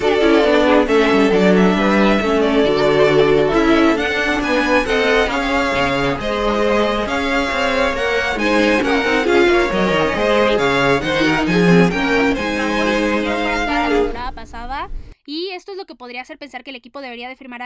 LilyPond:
<<
  \new Staff \with { instrumentName = "violin" } { \time 4/4 \tempo 4 = 136 d''2 e''4 d''8 e''8~ | e''4. d''2~ d''8 | e''4 fis''4 gis''4 fis''4 | f''2 dis''2 |
f''2 fis''4 gis''4 | fis''4 f''4 dis''2 | f''4 fis''4 gis''4 g''4 | gis''2 f''2 | }
  \new Staff \with { instrumentName = "violin" } { \time 4/4 a'4. gis'8 a'2 | b'4 a'2.~ | a'2 b'4 dis''4 | cis''2 c''2 |
cis''2. c''4 | ais'4 gis'8 cis''4. c''4 | cis''4 c''8 ais'8 gis'4 ais'4 | c''2. ais'8 gis'8 | }
  \new Staff \with { instrumentName = "viola" } { \time 4/4 fis'8 e'8 d'4 cis'4 d'4~ | d'4 cis'4 fis'2 | e'4 d'2 a'4 | gis'1~ |
gis'2 ais'4 dis'4 | cis'8 dis'8 f'4 ais'4 gis'4~ | gis'4 dis'4. c'8 cis'4 | dis'2. d'4 | }
  \new Staff \with { instrumentName = "cello" } { \time 4/4 d'8 cis'8 b4 a8 g8 fis4 | g4 a4 d2 | cis'4 d'4 b4 c'4 | cis'4 cis4 gis2 |
cis'4 c'4 ais4 gis4 | ais8 c'8 cis'8 ais8 fis8 dis8 gis4 | cis4 dis4 f4 ais4 | gis2. ais4 | }
>>